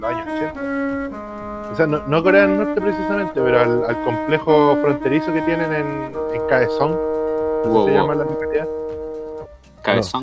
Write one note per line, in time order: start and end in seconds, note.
0.02 0.25 E4
0.25 0.53 D#4
0.54 1.10 C#4
1.10 2.21 G#3
2.21 2.77 D4
2.79 3.34 D#4
3.34 3.88 D#3
3.88 4.44 D#4
4.47 5.00 D4
5.00 6.11 D#4
6.12 9.45 D#3